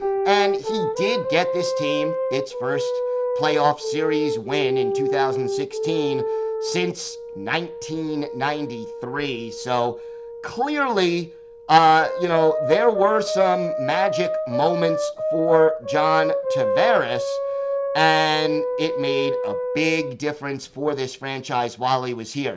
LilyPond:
\new Staff \with { instrumentName = "horn" } { \time 4/4 \tempo 4 = 95 g'4 a'8 b'8 c''2 | b'2 a'4 g'4~ | g'4 a'2 ais'4~ | ais'1~ |
ais'2. c''8 dis''8~ | dis''8 d''8 dis''2 d''4 | dis''4 cis''4 c''4 cis''4~ | cis''4 b'2. | }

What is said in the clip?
And he did get this team its first playoff series win in 2016 since 1993. So clearly, uh, you know, there were some magic moments for John Tavares, and it made a big difference for this franchise while he was here.